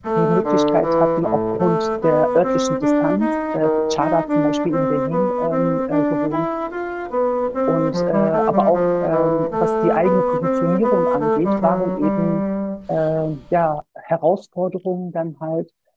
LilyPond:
\new Staff \with { instrumentName = "bassoon" } { \time 4/4 \tempo 4 = 150 a4 d4 e4 a,4 | a4 b4 c'4 d'4 | dis'4 dis4 dis'8. d'4 c'16~ | c'8. b4 c'4 d'4 e'16~ |
e'8. f'4 b4 c'4 f16~ | f16 g8 a8 g8 f4 e4 a16~ | a4 b4 c'4 b4 | a8 g8 fis4 g2 | }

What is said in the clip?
die Möglichkeit hatten, aufgrund der örtlichen Distanz, äh, Chada zum Beispiel in Berlin ähm, äh, gewohnt, und äh, aber auch ähm, was die eigene Positionierung angeht, waren eben äh, ja Herausforderungen dann halt